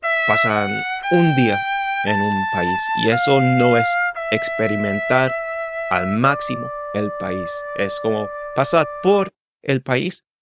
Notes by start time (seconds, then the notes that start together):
0.02 E5
0.50 F#5
1.03 G5
2.06 A5
3.10 F5
4.15 E5
6.21 D5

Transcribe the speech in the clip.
pasan un día en un país y eso no es experimentar al máximo el país. Es como pasar por el país,